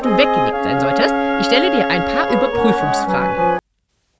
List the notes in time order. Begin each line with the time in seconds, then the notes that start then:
0.00 C4 G#4 D#5 G#5
0.51 C#4 C#5 F5
2.27 B3
2.50 A#3 C#4 F#5
2.80 G#3
3.06 F#3 B4 G#5
3.35 F3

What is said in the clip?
du weggenickt sein solltest. Ich stelle dir ein paar Überprüfungsfragen.